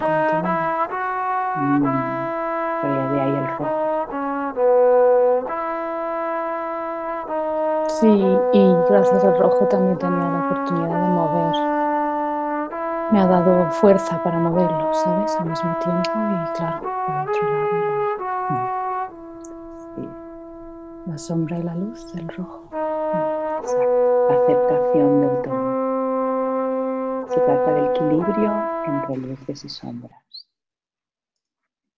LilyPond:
\new Staff \with { instrumentName = "trombone" } { \time 4/4 \tempo 4 = 66 dis'8 e'8 fis'4 e'2 | dis'8 cis'8 b4 e'2 | dis'4 b2 cis'4 | d'2 e'2 |
dis'4 e'4. fis'8 gis'4 | fis'4 e'2.~ | e'4 dis'4 b2 | c'2 b4 e'4 | }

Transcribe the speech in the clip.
contenida. Mm, por de ahí el rojo. Sí, y gracias al rojo también tenía la oportunidad de mover. Me ha dado fuerza para moverlo, ¿sabes? Al mismo tiempo y claro, por otro lado la, mm. La sombra y la luz del rojo. Exacto, la aceptación del todo. Se trata del equilibrio entre luces y sombras.